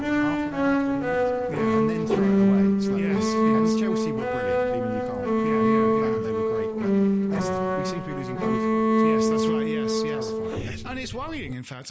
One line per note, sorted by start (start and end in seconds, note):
0.00 0.51 D4
0.51 1.01 C#4
1.01 1.54 B3
1.57 2.10 A3
2.13 3.15 G3
3.15 4.20 A3
4.20 5.25 B3
5.25 6.81 A3
6.81 7.34 G3
7.36 8.41 F#3
8.41 10.52 A3